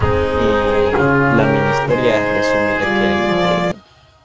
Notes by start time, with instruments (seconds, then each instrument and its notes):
0.00 double bass G#3, horn C4, oboe D#4, violin G#4
0.94 double bass C#3, horn C#4, oboe F4
1.41 oboe G4, violin A#4
1.88 double bass G#3, horn D#4, oboe G#4, violin C5
2.81 double bass G3, horn F4, violin D5
3.29 double bass F3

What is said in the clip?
y la mini historia resumida que ahí te,